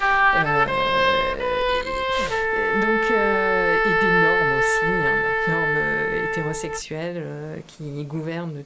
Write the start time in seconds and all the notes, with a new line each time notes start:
0.00 G4
0.44 A4
0.66 C5
1.38 B4
1.84 C5
2.29 A4